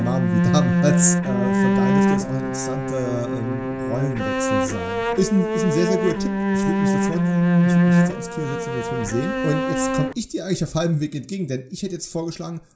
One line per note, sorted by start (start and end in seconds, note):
0.00 1.23 F3
1.24 2.20 G3
2.20 4.16 C3
4.18 4.68 C4
4.71 5.16 A#3
5.16 6.14 A3
6.14 7.13 G3
7.13 8.11 F3
8.11 9.09 A#3
9.10 10.08 C4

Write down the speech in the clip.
Mom wie damals. Äh, von daher dürfte es auch ein interessanter ähm, Rollenwechsel sein. Ist ein, ist ein sehr, sehr guter Tipp. Ich würde mich sofort ich würde mich sofort ins Kino setzen und den Film sehen. Und jetzt komme ich dir eigentlich auf halbem Weg entgegen, denn ich hätte jetzt vorgeschlagen,